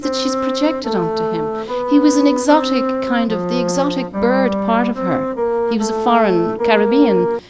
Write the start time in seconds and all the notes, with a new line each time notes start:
0.01 C4
0.83 A3
1.66 B3
2.46 C4
3.27 F3
4.12 G3
4.94 C4
5.35 A#3
5.78 A3
6.58 A#3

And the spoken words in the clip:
that she's projected onto him. He was an exotic kind of, the exotic bird part of her. He was a foreign Caribbean